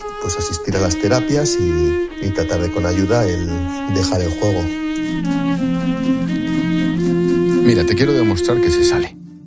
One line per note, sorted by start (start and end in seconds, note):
0.00 0.67 G#4
0.72 1.38 D#4
1.38 2.08 F4
2.11 3.47 D#4
3.47 4.17 C#4
4.20 5.23 D#4
5.23 5.57 C#4
5.57 6.26 C4
6.28 6.97 D#4
6.97 8.01 F4
8.03 8.35 E4
8.35 9.05 F4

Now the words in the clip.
pues asistir a las terapias y, y tratar de con ayuda el dejar el juego. Mira, te quiero demostrar que se sale.